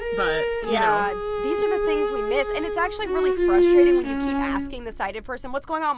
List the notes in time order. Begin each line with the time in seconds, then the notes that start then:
0.00 A#4
0.63 G#4
3.05 F#4
3.36 F4
4.03 C#4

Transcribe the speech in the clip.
but you Yeah, know these are the things we miss. And it's actually really frustrating when you keep asking the sighted person, what's going on,